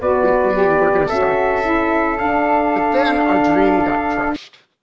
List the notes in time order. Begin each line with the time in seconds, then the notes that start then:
0.00 B3 F#4 B4 D5
0.53 G4
1.06 C#4 F#4 A4 E5
1.62 E4
2.16 D4 F5